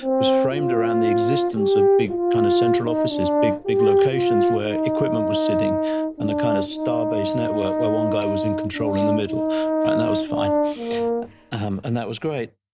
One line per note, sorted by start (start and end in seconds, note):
0.00 0.51 C4
0.51 1.53 F4
1.55 2.06 G4
2.09 2.83 F4
2.83 3.09 D#4
3.09 3.60 D4
3.64 4.11 G4
4.11 4.60 F4
4.60 6.14 D#4
6.17 6.68 D4
6.68 8.73 D#4
8.73 9.24 D4
9.24 10.27 D#4
10.27 10.76 D4
10.76 11.27 A#3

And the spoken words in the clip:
was framed around the existence of big kind of central offices, big big locations where equipment was sitting, and a kind of star-based network where one guy was in control in the middle, right, and that was fine, um, and that was great.